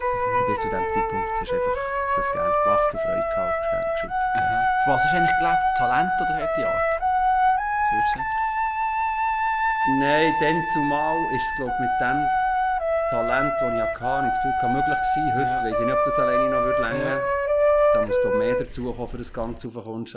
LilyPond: \new Staff \with { instrumentName = "flute" } { \time 4/4 \tempo 4 = 103 b'4 a'4. b'8 cis''4 | d''4 e''2 fis''4~ | fis''2. e''4 | fis''4 gis''4 a''2~ |
a''1 | fis''2 e''2 | fis''2. d''4~ | d''4 cis''4 d''4 b'4 | }